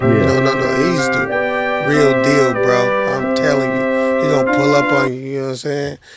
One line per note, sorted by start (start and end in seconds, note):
0.00 0.61 C3
0.00 4.46 G4
0.00 1.26 C5
0.00 0.95 E5
0.63 1.26 C4
0.97 1.28 F5
1.26 1.92 B3
1.26 1.90 D5
1.26 1.93 G5
1.92 2.56 C4
1.92 2.53 C5
1.92 2.54 E5
2.53 3.20 G3
2.53 3.16 B4
2.53 3.17 D5
3.18 4.47 C4
3.18 4.79 C5
3.18 4.46 E5
4.46 5.08 D4
4.46 5.08 F4
4.46 5.08 F5
4.79 5.08 B4